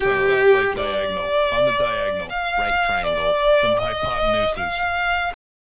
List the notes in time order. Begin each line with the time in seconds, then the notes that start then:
0.00 G4
0.77 D5
2.29 F5
3.03 D5
3.78 D#5
4.56 F5